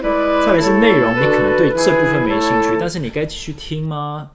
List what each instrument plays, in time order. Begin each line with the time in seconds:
0.00 bassoon G#3, clarinet E4, oboe B4, flute D5
0.58 bassoon A3, oboe A4, flute C#5
1.14 bassoon D3, clarinet F#4, flute B4
1.72 bassoon E3, clarinet E4, oboe G#4
2.27 bassoon A3, oboe A4, flute C#5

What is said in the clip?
再来是内容，你可能对这部分没兴趣，但是你该继续听吗？